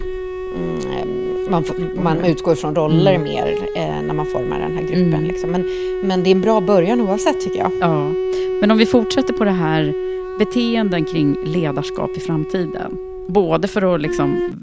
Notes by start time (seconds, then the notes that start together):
0.00 F#4
2.88 G#4
3.86 F#4
14.03 F4